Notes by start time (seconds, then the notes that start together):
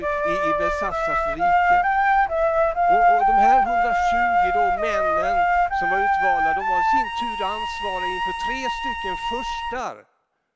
0.01 D5
0.90 E5
1.38 F5
1.82 G5
2.28 E5
2.74 F5
3.19 G5
3.65 F5
4.77 D#5
5.22 F5
5.69 G5
6.60 A5
7.03 A#5